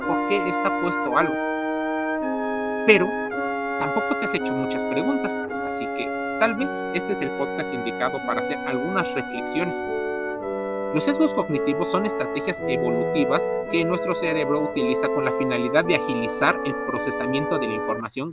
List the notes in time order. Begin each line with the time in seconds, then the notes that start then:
0.00 D4 F4 A#4 F5
1.11 D#4 G5
2.20 C4 G#4 G#5
3.30 C#4 F5
4.37 C4 D#4 F#5
5.49 C#4 F5
6.57 F#3 A#4 F#5
8.20 B3 B4
9.30 D4 F#4
9.86 A3
10.39 G3 B4 E5
11.47 A3 C#4 A4
12.57 E3 B3 G#4
13.12 F#3 A4
13.65 G#3 E4 B4
14.20 D4
14.72 A3 C4 A4
15.83 B3 D4 D5
16.36 C#4
16.90 D4 G#4